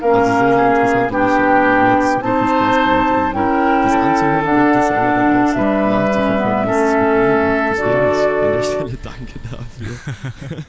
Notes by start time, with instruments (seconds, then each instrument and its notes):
0.00 bassoon A#3, clarinet C#4, oboe A#4, flute F5
0.56 oboe G#4
1.09 bassoon B3, clarinet D4, oboe G4, flute G5
2.20 bassoon C4, clarinet D#4, oboe C5, flute A5
3.32 bassoon C#4, clarinet E4, oboe A#4, flute G5
3.90 oboe A4
4.43 clarinet D4, bassoon D4, flute F#5
5.53 bassoon G3, oboe B4, flute E5
6.12 clarinet C#4
6.37 clarinet B3
6.64 bassoon A3, clarinet C#4, oboe A4
7.76 bassoon D3, clarinet F#4, flute D5